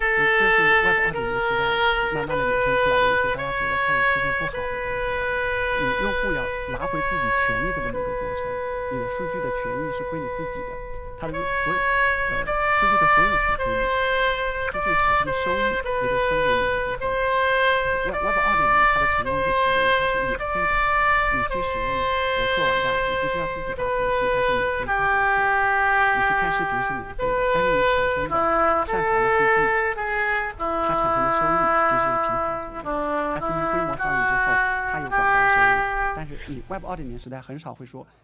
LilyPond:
\new Staff \with { instrumentName = "oboe" } { \time 4/4 \tempo 4 = 53 a'4 ais'4 b'4 cis''4 | b'2 cis''4 b'4~ | b'2 cis''4 d''4 | c''4 d''8 c''8 b'4 c''4 |
d''4 c''4 d''4 c''4~ | c''4 b'4 g'2 | b'4 e'8 a'4 gis'8 e'4~ | e'4 d'8 e'8 fis'4 g'4 | }